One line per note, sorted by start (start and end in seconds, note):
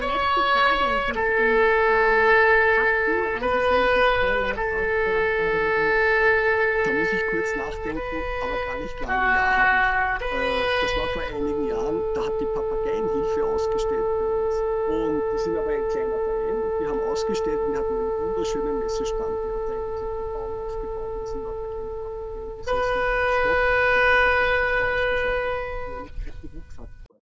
0.00 1.13 C#5
1.15 3.41 A4
3.41 4.54 B4
4.56 7.95 A4
7.95 9.06 B4
9.06 10.19 F#4
10.20 11.31 B4
11.31 22.63 A4
22.66 26.06 B4